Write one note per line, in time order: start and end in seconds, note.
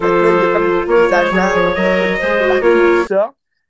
0.00 0.86 F3
0.00 1.31 F4
0.00 0.88 A4
0.00 0.88 C5
0.86 1.08 A#3
0.86 1.09 A#4
0.86 1.75 C#5
1.09 1.30 G#3
1.09 1.31 C5
1.30 1.52 F#3
1.30 1.75 G#4
1.30 2.19 C#5
1.53 1.75 F3
1.75 2.20 F#3
1.75 2.20 A#4
1.75 2.62 D#5
2.19 2.60 G#3
2.19 2.40 G#4
2.19 2.62 C5
2.40 2.61 F#4
2.60 3.04 A#3
2.60 3.05 F4
2.60 3.05 A#4
2.60 3.05 C#5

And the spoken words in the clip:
Fait que là, il y a comme des agents, comme de policiers partout qui sortent.